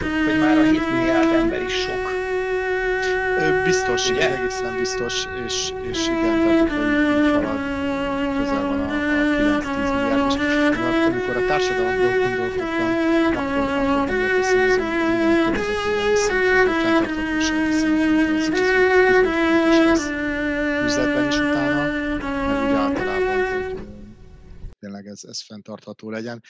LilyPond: \new Staff \with { instrumentName = "cello" } { \time 4/4 \tempo 4 = 81 dis'4 e'4 fis'2~ | fis'1 | e'4 d'4 cis'2 | d'4 cis'4 d'8 e'8 fis'4~ |
fis'4 e'4 cis'4 fis'4 | e'4 gis'4 fis'8 e'8 dis'4~ | dis'4 fis'4 e'4 d'4~ | d'2 cis'4 fis'4 | }